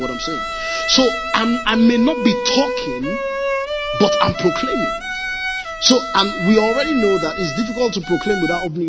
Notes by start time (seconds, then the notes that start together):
0.00 E5
1.67 B4
3.02 C#5
3.66 D5
4.34 E5
5.00 F#5
5.64 E5
8.03 F#5